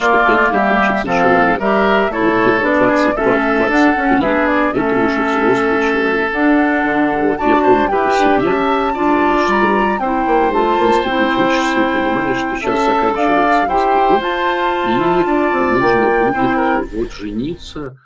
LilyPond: <<
  \new Staff \with { instrumentName = "flute" } { \time 4/4 \tempo 4 = 114 d''4 e''4 f''4 e''4 | cis''4 d''4 e''4 fis''4 | e''8 d''8 e''2. | fis''2 a''4 g''4 |
a''2 ais''4 g''4 | a''4 g''2. | a''4 f''4 g''4 a''4~ | a''2 g''2 | }
  \new Staff \with { instrumentName = "oboe" } { \time 4/4 f'4 g'4 a'4 ais'4 | a'4. gis'8 a'2 | gis'4 a'2.~ | a'2 d''8 c''8 b'4 |
e''4 d''2 c''4~ | c''1 | e''4 d''4 c''2~ | c''4 d''2 c''8 ais'8 | }
  \new Staff \with { instrumentName = "clarinet" } { \time 4/4 ais2 c'4 g'4 | e'4 d'4 cis'4 d'8 cis'8 | d'4 cis'2. | d'2 fis'4 g'4~ |
g'4 f'2 e'4 | f'4 e'2. | a'2 g'4 f'4~ | f'2. e'4 | }
  \new Staff \with { instrumentName = "bassoon" } { \time 4/4 ais8 a8 g4 f4 g4 | a4 b4 a4 d'8 cis'8 | b4 a2. | d'4 d4 d'4 e'8 d'8 |
cis'4 d'4 g4 c'8 ais8 | a8 ais8 c'2. | cis'4 d'4 e'4 f'4~ | f'8 e'8 d'8 c'8 ais4 c'4 | }
>>